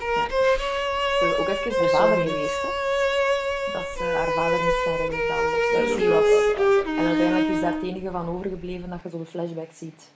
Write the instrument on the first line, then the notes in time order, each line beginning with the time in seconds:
violin
0.00 A#4
0.30 C5
0.58 C#5
1.70 C5
2.26 C#5
3.95 B4
5.11 A#4
5.99 G#4
6.57 G4
6.85 D#4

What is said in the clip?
Ja. Het is ook even de vader geweest, hè. Dat ze haar vader moest gaan redden, dat Lost Dat in is ook Sea wel- was. even- En uiteindelijk is daar het enige van overgebleven dat je zo de flashback ziet.